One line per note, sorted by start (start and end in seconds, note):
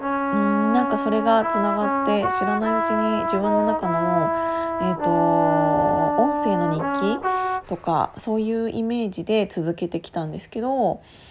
0.00 1.40 C#4
1.40 1.80 E4
1.80 2.20 C#4
2.22 2.62 F#4
2.62 3.42 E4
3.42 3.82 D#4
3.82 4.99 E4
4.99 6.79 D4
6.80 7.20 C#4
7.23 7.63 F#4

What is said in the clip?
うんなんかそれがつながって知らないうちに自分の中の、えーと、音声の日記とかそういうイメージで続けてきたんですけど